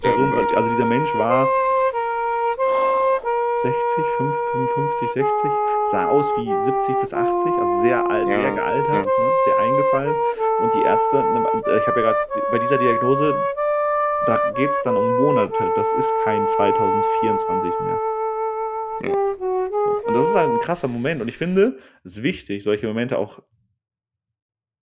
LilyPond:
\new Staff \with { instrumentName = "saxophone" } { \time 4/4 \tempo 4 = 93 ais'2 c''4 ais'4 | c''4 ais'2. | gis'2 g'4 f'4~ | f'4 ais'4 c''4. ais'8 |
a'2 d''4 cis''4~ | cis''4 d''4. cis''8 b'4 | a'1~ | a'4. g'8 fis'8 gis'8 ais'4 | }